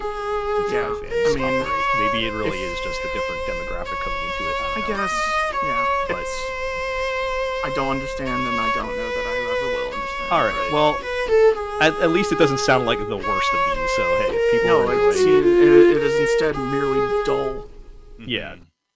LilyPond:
\new Staff \with { instrumentName = "viola" } { \time 4/4 \tempo 4 = 109 gis'2 ais'8 c''8 cis''4 | c''2. cis''4~ | cis''4 dis''4 cis''4 c''4~ | c''2. cis''4 |
b'2 cis''2 | b'8 a'8 gis'2. | cis''4 c''4 ais'4 gis'8 fis'8 | f'4 ais'4 gis'2 | }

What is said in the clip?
isekai Yeah, fans I mean, operate. Maybe it really if- is just a different demographic coming into it. I don't I know. guess yeah, But- it's I don't understand and I don't know that I ever will understand. All right. Well, at, at least it doesn't sound like the worst of these. So hey, if people no, are it, enjoying seem, it, it, it is instead merely dull. Yeah. mhm.